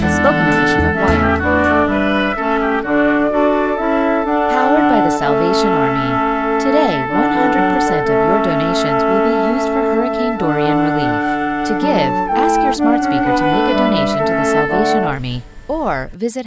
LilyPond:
<<
  \new Staff \with { instrumentName = "flute" } { \time 4/4 \tempo 4 = 127 fis''2 e''4 d''4 | e''2 d''2 | e''4 fis''2 e''4~ | e''2. fis''4~ |
fis''4 e''2.~ | e''2 fis''2~ | fis''4 a''4 g''4 fis''4~ | fis''4 e''2 fis''4 | }
  \new Staff \with { instrumentName = "oboe" } { \time 4/4 a'2~ a'8 g'8 fis'4 | b'4 a'8 g'8 fis'4 a'4~ | a'1~ | a'1~ |
a'1~ | a'1~ | a'1 | b'2 a'2 | }
  \new Staff \with { instrumentName = "clarinet" } { \time 4/4 d'2 cis'4 d'4~ | d'4 cis'4 d'4 fis'4 | e'4 d'2 cis'4~ | cis'2. d'4~ |
d'4 cis'2.~ | cis'2 d'2~ | d'2 e'4 d'4~ | d'2 cis'4 a4 | }
  \new Staff \with { instrumentName = "bassoon" } { \time 4/4 d2 a4 b8 a8 | g4 a4 d4 d'4 | cis'4 d'4 d4 a4~ | a2. d8 e8 |
fis8 d8 a2.~ | a2 d2~ | d4 fis4 a4 d'8 cis'8 | b8 a8 g4 a4 d4 | }
>>